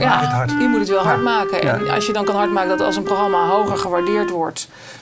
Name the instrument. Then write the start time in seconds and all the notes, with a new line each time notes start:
clarinet
0.00 B3
0.45 D4
0.86 G4
1.74 G#4
2.19 G4
2.38 F4
2.59 D#4
3.02 G4
3.92 F4